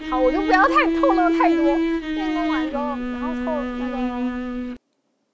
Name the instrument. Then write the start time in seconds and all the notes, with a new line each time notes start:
viola
0.00 D#4
0.66 E4
2.01 D#4
2.72 B3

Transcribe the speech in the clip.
好，我就不要太透露太多。练功完之后，然后透那个